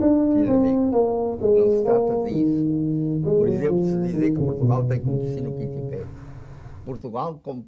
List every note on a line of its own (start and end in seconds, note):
0.00 0.46 D4
0.46 0.92 C4
0.92 1.38 A#3
1.41 1.84 G#3
1.84 2.30 A#3
2.30 3.23 D#3
3.25 3.45 G#3
3.45 3.68 F#3
3.68 4.12 F3
4.12 4.36 D#3
4.38 4.61 C#3
4.61 5.05 B2
5.05 5.97 C#3